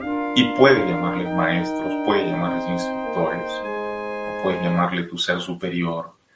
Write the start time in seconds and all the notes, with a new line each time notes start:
0.00 D4 F4 A#4 F5
1.22 D#4 G5
1.81 D4
2.41 C4 C5
3.03 A#3
3.62 G#3 G#5